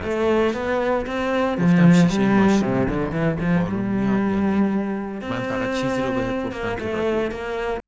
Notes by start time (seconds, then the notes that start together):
0.03 A3
0.53 B3
1.06 C4
1.57 F3
2.10 G3
2.61 C3
2.89 D3
3.11 E3
3.39 F3
3.67 G3
5.21 C4
6.51 A#3
6.79 A3
7.31 A#3